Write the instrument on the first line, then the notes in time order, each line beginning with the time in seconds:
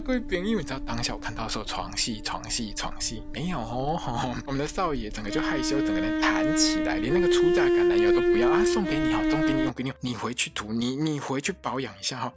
viola
0.00 D4
5.29 D#4
7.08 F4
8.83 D#4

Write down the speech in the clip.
各位朋友，因为你知道当下我看到的时候，床戏、床戏、床戏没有。我们的少爷整个就害羞，整个人弹起来，连那个初榨橄榄油都不要啊，送给你哈，送给你用，给你用，你回去涂，你你回去保养一下哈。